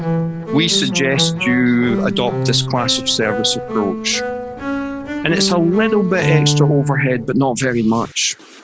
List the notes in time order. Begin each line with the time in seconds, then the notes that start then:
0.00 E3
0.46 A3
0.68 G3
0.90 F3
1.15 E3
1.37 F#3
1.85 G3
2.28 C3
2.74 C4
3.23 B3
3.68 A3
4.12 B3
4.59 C#4
5.06 D4
5.27 G3
5.74 A3
6.20 D3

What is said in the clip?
we suggest you adopt this class of service approach. And it's a little bit extra overhead, but not very much.